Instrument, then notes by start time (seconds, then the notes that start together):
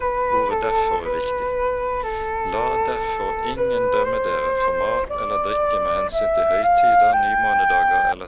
flute
0.00 B4
0.49 A4
1.04 B4
2.03 A4
3.56 B4
4.04 C5
5.08 D5
6.12 E5
6.62 F5
7.12 G5